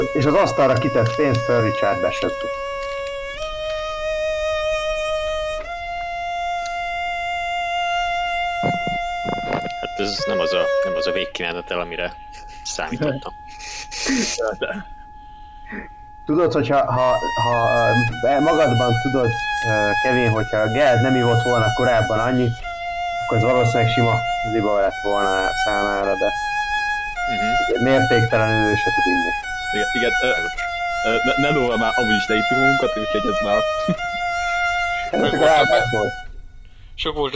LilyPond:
\new Staff \with { instrumentName = "violin" } { \time 4/4 \tempo 4 = 53 cis''2. dis''4~ | dis''4 f''2.~ | f''4 cis''4 gis''2~ | gis''2. ais''8 gis''8 |
fis''4 gis''4 fis''2 | f''2 fis''4 gis''4 | f''8 fis''8 gis''4 fis''4 f''4 | fis''8 f''8 dis''4 f''4 fis''4 | }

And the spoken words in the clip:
és az asztalra kitett pénzt Sir Richard besöpri. Hát ez nem az a, nem az a végkimenetel, amire számítottam. Tudod, hogyha ha, ha magadban tudod, ö, Kevin, hogyha Gerd nem ivott volna korábban annyit, akkor ez valószínűleg sima liba lett volna számára, de Uh-huh. mértéktelenül ő se tud inni. Igen, igen ö, ne, ne lóval már amúgy is leittuk magunkat, úgyhogy ez már... Ez csak volt a volt. Sok volt